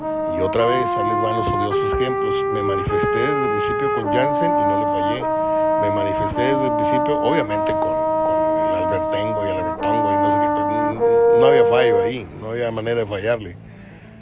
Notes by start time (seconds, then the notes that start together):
0.00 D#4
0.58 F4
1.70 G4
2.88 G#4
4.03 D4
5.20 D#4
6.33 D4
7.47 D#4
9.79 D4
10.98 A#3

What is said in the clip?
Y otra vez, ahí les van los odiosos ejemplos. Me manifesté desde el principio con Jansen y no le fallé. Me manifesté desde el principio, obviamente con, con el Albertengo y el Albertongo y no sé qué. Pues, no había fallo ahí, no había manera de fallarle.